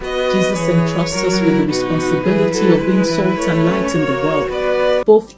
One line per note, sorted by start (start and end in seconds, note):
0.00 0.55 B3
0.00 0.54 F#4
0.00 1.10 B4
0.00 0.54 D#5
0.54 1.12 E3
0.54 1.10 G#4
0.54 1.66 C#5
1.10 1.67 F#3
1.10 1.40 F#4
1.10 1.66 A#4
1.40 1.68 E4
1.67 2.23 B2
1.67 2.24 D#4
1.67 2.23 F#4
1.67 3.36 B4
2.23 2.53 E3
2.23 3.66 E4
2.23 2.51 G#4
2.52 2.79 F#3
2.52 2.80 A4
2.79 3.07 G#3
2.79 3.92 B4
3.09 3.35 E3
3.35 3.91 A3
3.35 4.48 C#5
3.66 3.93 C#4
3.92 4.48 A#3
3.92 5.03 F#4
3.92 4.49 C#5
4.48 5.03 B3
4.48 5.03 B4
4.48 5.03 D5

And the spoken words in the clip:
Jesus entrusts us with the responsibility of being salt and light in the world. Both